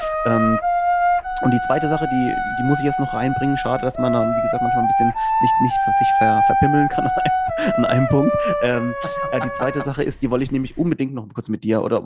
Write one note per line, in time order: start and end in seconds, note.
0.00 0.60 D#5
0.61 1.21 F5
1.22 3.92 F#5
3.94 4.53 E5
4.53 4.81 F#5
4.81 5.11 G5
5.14 5.69 A5
5.69 6.89 G5
6.89 7.48 F#5
7.48 8.08 E5
8.08 8.68 D5
8.71 9.91 C#5